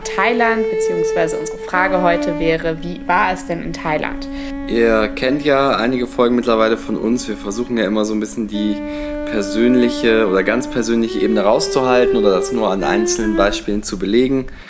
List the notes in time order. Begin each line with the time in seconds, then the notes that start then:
0.01 A4
1.73 D4
2.55 C#4
8.51 D4
11.04 F#4
11.51 G4
12.79 F4
13.20 E4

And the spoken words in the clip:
Thailand, beziehungsweise unsere Frage heute wäre, wie war es denn in Thailand? Ihr kennt ja einige Folgen mittlerweile von uns. Wir versuchen ja immer so ein bisschen die persönliche oder ganz persönliche Ebene rauszuhalten oder das nur an einzelnen Beispielen zu belegen